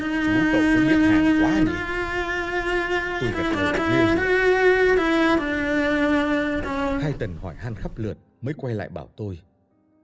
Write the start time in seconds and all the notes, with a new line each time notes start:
0.00 D#4
1.66 F4
3.33 E4
3.54 D4
3.77 E4
4.17 F#4
4.97 E4
5.38 D4
6.64 C#4